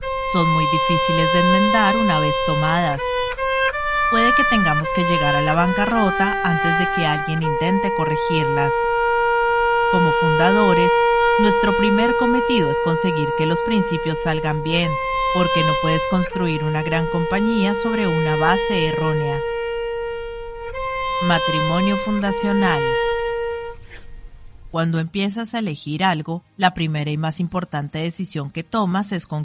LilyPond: \new Staff \with { instrumentName = "oboe" } { \time 4/4 \tempo 4 = 81 c''1 | b'8 c''8 d''4. c''4 b'8 | g'2 ais'2~ | ais'1~ |
ais'1 | c''2 ais'2~ | ais'1 | c''2 ais'2 | }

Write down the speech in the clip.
son muy difíciles de enmendar una vez tomadas. Puede que tengamos que llegar a la bancarrota antes de que alguien intente corregirlas. Como fundadores, nuestro primer cometido es conseguir que los principios salgan bien, porque no puedes construir una gran compañía sobre una base errónea. Matrimonio fundacional. Cuando empiezas a elegir algo, la primera y más importante decisión que tomas es con